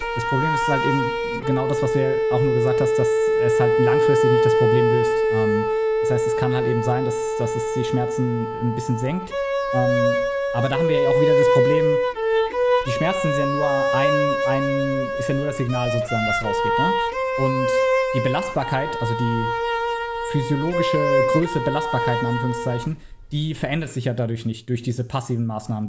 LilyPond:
\new Staff \with { instrumentName = "violin" } { \time 4/4 \tempo 4 = 84 ais'2 a'2~ | a'1~ | a'1~ | a'4 cis''2 b'4~ |
b'4 a'8 b'8 cis''2~ | cis''2 dis''8 f''8 ais'4 | c''2 ais'2~ | ais'4 c''4 ais'2 | }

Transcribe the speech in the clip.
Das Problem ist halt eben genau das, was du ja auch nur gesagt hast, dass es halt langfristig nicht das Problem löst. Ähm, das heißt, es kann halt eben sein, dass, dass es die Schmerzen ein bisschen senkt. Ähm, aber da haben wir ja auch wieder das Problem, die Schmerzen sind ja nur ein, ein, ist ja nur das Signal sozusagen, was rausgeht. Ne? Und die Belastbarkeit, also die physiologische Größe, Belastbarkeit in Anführungszeichen, die verändert sich ja dadurch nicht, durch diese passiven Maßnahmen.